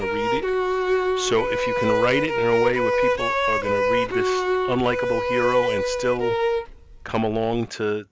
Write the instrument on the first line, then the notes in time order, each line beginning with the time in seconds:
violin
0.00 A#4
0.42 F#4
1.36 B4
2.27 A#4
2.74 B4
3.17 C#5
3.62 B4
4.10 F#4
4.84 B4
6.18 A#4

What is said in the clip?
to read it. So if you can write it in a way where people are going to read this unlikable hero and still come along to